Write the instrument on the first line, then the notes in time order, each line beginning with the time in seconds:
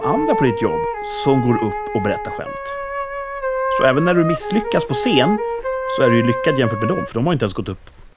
flute
0.00 A4
0.45 A#4
0.93 G#4
2.44 C#5
3.41 C5
3.89 C#5
4.14 D#5
4.40 G#4
4.63 A#4
4.89 G#4
5.37 A#4
5.63 C5
6.62 C#5